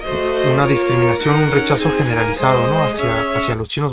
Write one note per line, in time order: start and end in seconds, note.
0.00 0.61 A3
0.00 0.61 F#4
0.00 0.62 C5
0.00 0.58 D#5
0.61 1.20 A#3
0.61 1.19 F4
0.61 1.78 A#4
0.61 1.19 C#5
1.19 2.35 D#4
1.19 1.48 D#4
1.19 1.77 F#5
1.48 1.77 C#4
1.78 2.07 C4
1.78 2.08 G#4
1.78 2.37 G#5
2.07 2.36 A#3
2.07 2.36 A#4
2.35 2.97 G#3
2.35 3.51 G#4
2.35 2.94 C5
2.35 2.97 D#5
2.97 3.54 C#4
2.97 3.54 C#5
2.97 3.54 E5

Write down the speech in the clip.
una discriminación, un rechazo generalizado, ¿no? Hacia, hacia los chinos.